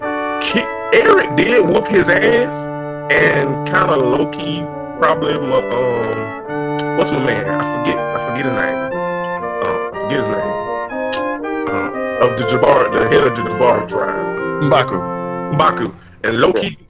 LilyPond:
<<
  \new Staff \with { instrumentName = "trumpet" } { \time 4/4 \tempo 4 = 121 d''4 e''4 fis''2~ | fis''1~ | fis''2. e''4~ | e''4 fis''2 a''4 |
g''2 a''4 d''4 | ais''2 gis''4 g''8 f''8 | dis''4 f''8 dis''8 d''4 c''4 | ais'2 a'2 | }
  \new Staff \with { instrumentName = "horn" } { \time 4/4 a'1~ | a'1~ | a'2 b'2 | a'2. d''4~ |
d''4 c''2 ais'4 | dis''4. d''8 c''4 ais'4 | c''2~ c''16 ais'8. a'4 | g'2 f'2 | }
  \new Staff \with { instrumentName = "trombone" } { \time 4/4 fis'4 e'4 d'2~ | d'1~ | d'1 | cis'4 d'2 f'4~ |
f'4 e'4 f'2 | g'4 f'4 dis'8 f'8 g'4~ | g'4 f'2~ f'8 dis'8 | d'4 c'2. | }
  \new Staff \with { instrumentName = "tuba" } { \time 4/4 d'4 cis'4 d'2 | d1 | d'4. cis'8 b8 a8 g4 | a4 d2 d'4 |
ais4 c'4 f4 ais4 | g4 gis8 ais8 c'8 d'8 dis'8 d'8 | c'8 ais8 a4 ais4 f4 | g8 f8 e8 c8 f2 | }
>>